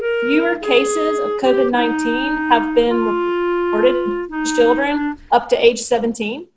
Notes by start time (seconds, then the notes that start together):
0.00 A#4
0.61 G#4
1.42 G4
1.72 D#4
2.87 F4
4.28 D#4
4.86 D4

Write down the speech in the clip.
fewer cases of COVID 19 have been reported in children up to age 17.